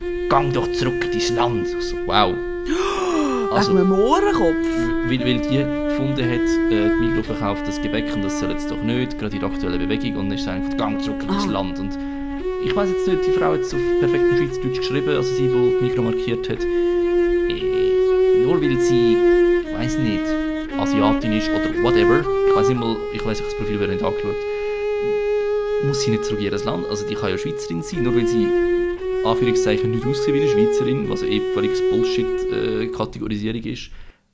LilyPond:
\new Staff \with { instrumentName = "viola" } { \time 4/4 \tempo 4 = 58 f'2. g'4 | e'4 d'4 e'4 d'4~ | d'4 cis'2. | fis'4~ fis'16 f'8. fis'2 |
f'4 fis'4 f'4 dis'4 | cis'8 dis'8 f'8 g'8 gis'2~ | gis'2. f'4 | fis'4 gis'4 fis'2 | }